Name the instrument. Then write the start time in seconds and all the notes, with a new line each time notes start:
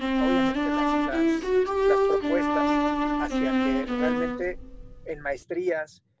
viola
0.00 C4
0.55 D4
1.12 E4
1.42 F#4
1.66 G4
2.21 D4
3.30 C4
3.88 B3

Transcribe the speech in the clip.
obviamente, las, las, las propuestas hacia que realmente en maestrías,